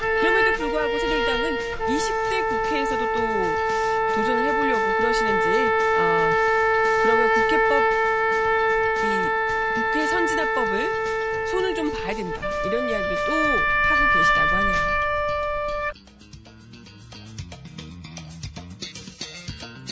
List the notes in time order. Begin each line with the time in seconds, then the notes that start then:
0.00 A4
0.58 A#4
1.79 A4
12.41 D5